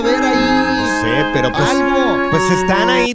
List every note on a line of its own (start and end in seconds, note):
0.00 0.77 C4
0.00 1.54 D#4
0.00 0.76 G#4
0.00 2.31 G#5
0.76 1.53 G#3
0.76 1.53 C5
1.53 2.30 C#4
1.53 2.32 F4
1.53 3.06 C#5
2.30 3.06 F#3
2.30 2.69 F#4
2.30 3.06 A#5
2.69 3.06 F4